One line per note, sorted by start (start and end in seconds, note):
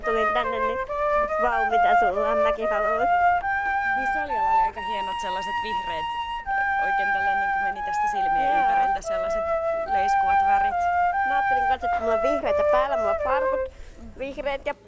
0.02 0.43 D#5
0.43 0.86 C5
0.88 1.28 D5
1.28 1.49 D#5
1.50 1.70 G5
1.70 2.13 F5
2.14 2.57 D5
2.60 2.98 D#5
2.98 3.41 F5
3.41 4.27 G5
4.27 4.70 A5
4.75 6.45 A#5
6.45 7.73 G5
7.74 8.14 G#5
8.14 8.99 G5
9.03 9.86 E5
9.86 10.70 G5
10.70 11.12 F5
11.12 11.76 G5
11.81 11.99 F5
11.99 12.42 E5
12.43 12.86 D5
12.88 13.18 E5
13.18 13.28 D5
13.28 13.70 C5